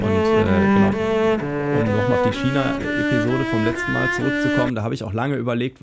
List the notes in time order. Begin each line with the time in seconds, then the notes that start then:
0.01 A3
0.46 G3
0.92 A3
1.40 D3
1.86 B3
2.33 C#4
2.83 D4
3.28 E4
3.75 F4
4.20 D4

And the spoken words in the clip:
Und äh, genau, um nochmal auf die China-Episode vom letzten Mal zurückzukommen, da habe ich auch lange überlegt,